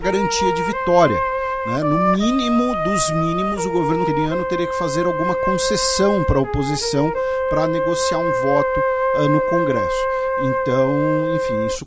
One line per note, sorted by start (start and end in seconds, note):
0.02 0.72 A#4
0.72 1.79 C5
1.81 2.16 D5
2.19 3.56 D#5
3.56 4.28 A#4
4.30 6.43 C5
6.43 6.79 G#4
6.81 7.14 A#4
7.14 11.78 C5